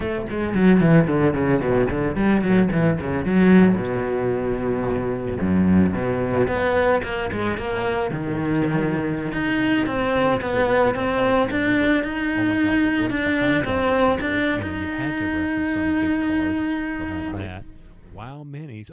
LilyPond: \new Staff \with { instrumentName = "cello" } { \time 4/4 \tempo 4 = 111 a8 gis8 fis8 e8 d8 cis8 b,8 d8 | g8 fis8 e8 cis8 fis4 b,4~ | b,2 fis,4 b,4 | b4 ais8 gis8 ais4 dis4~ |
dis4~ dis16 dis'4 c'4 b8.~ | b16 c'4 d'4 dis'4.~ dis'16~ | dis'16 d'4 c'4 d'8. dis'4~ | dis'1 | }